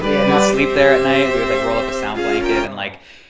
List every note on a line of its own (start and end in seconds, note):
0.00 0.55 G3
0.00 2.14 G4
0.00 0.54 B4
0.00 0.54 D5
0.54 2.15 C4
0.54 2.15 C5
0.54 2.15 E5
2.14 2.67 C#4
2.14 2.67 F4
2.14 2.40 G#4
2.14 2.42 F5
2.40 2.67 A#4
2.40 2.67 G5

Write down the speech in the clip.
We, We we would sleep there at night. We would like roll up a sound blanket and like